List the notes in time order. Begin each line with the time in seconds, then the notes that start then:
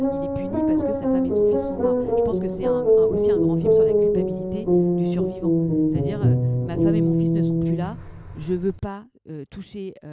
0.00 C#4
0.52 D#4
0.79 C#4
1.02 C4
1.29 G#3
1.51 C#4
1.79 B3
2.06 A#3
2.30 F#3
2.62 B3
2.84 A3
3.12 G#3
3.35 E3
3.64 A3
3.87 G#3
4.13 F#3
4.66 F3
5.17 F#3
5.42 E3
5.68 D#3
5.94 C#3
6.22 B2
6.75 E3